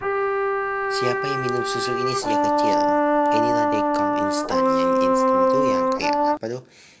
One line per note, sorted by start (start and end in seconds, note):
0.01 2.23 G4
2.23 4.48 D4
4.50 6.00 C4
6.00 6.37 D4